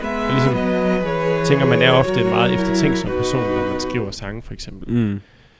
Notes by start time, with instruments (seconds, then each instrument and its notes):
0.00 cello G#3, viola B3, violin B4 E5
0.53 cello F#3, violin D#5
1.00 cello E3, viola G#4, violin C#5
2.03 cello F#3, viola F#4, violin A#4
2.56 viola E4
3.05 cello B2, viola D#4, violin F#4 B4